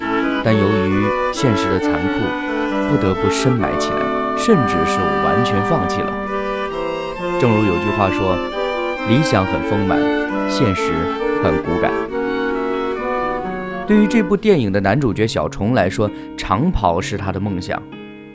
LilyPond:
<<
  \new Staff \with { instrumentName = "oboe" } { \time 4/4 \tempo 4 = 134 a'8 b'8 cis''4 d''4 e''4 | fis''2 e''2 | d''1~ | d''2. ais''4 |
a''2. g''4~ | g''2 fis''4 e''4~ | e''4 d''4 cis''4 fis''4 | e''4 d''4 cis''4 b'4 | }
  \new Staff \with { instrumentName = "violin" } { \time 4/4 e'4 a'4 b'4 a'4~ | a'4 b'2 a'8 g'8 | fis'2 g'2~ | g'2 b'4 c''4~ |
c''2 d''2 | c''4 ais'8 a'4. b'4 | a'4. g'8 a'8 g'8 fis'4~ | fis'1 | }
  \new Staff \with { instrumentName = "clarinet" } { \time 4/4 cis'4 fis'2 e'4 | d'2. cis'4 | a2 b2~ | b2 g'2 |
f'2. g'8 f'8 | dis'4 e'4 d'2 | cis'4 d'4 e'4 cis'4~ | cis'4 b4. ais8 d'4 | }
  \new Staff \with { instrumentName = "bassoon" } { \time 4/4 a8 gis8 fis4 b4 cis'4 | d'8 cis'8 b8 a8 g4 a4 | d2 g2~ | g2. e4 |
f4 f'8 e'8 d'8 c'8 b4 | c'4 cis'4 d'4 g4 | a4 ais4 a4 ais4~ | ais4 b4 fis4 b,4 | }
>>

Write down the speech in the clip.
但由于现实的残酷，不得不深埋起来。甚至是完全放弃了。正如有句话说：“理想很丰满，现实很骨感。”对于这部电影的男主角小虫来说，长跑是他的梦想，